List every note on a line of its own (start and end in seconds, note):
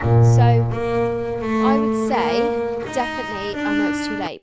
0.02 0.71 A#2
0.71 1.41 A#3
1.41 2.11 A3
2.11 2.82 A#3
2.86 3.54 D#4
3.54 4.25 D4